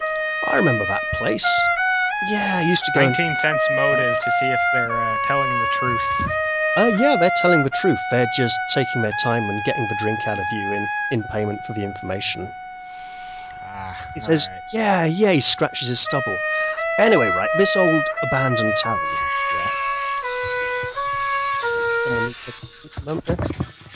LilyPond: \new Staff \with { instrumentName = "trumpet" } { \time 4/4 \tempo 4 = 86 dis''2 f''8 fis''8 gis''4 | fis''4 dis''4 f''4 cis''4~ | cis''4 dis''4 f''4 fis''4~ | fis''4 gis''2. |
fis''1~ | fis''2. dis''4 | e''4 dis''4 e''8 dis''8 cis''4~ | cis''4 b'4 cis''4 ais'4 | }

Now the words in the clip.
I remember that place. Yeah, I used to go. and- 19 cents motive to see if they're uh, telling the truth. Uh, yeah, they're telling the truth. They're just taking their time and getting the drink out of you in, in payment for the information. Ah, He says, alright. "Yeah, yeah." He scratches his stubble. Anyway, right, this old abandoned tavern. Yeah. Someone needs to think a there.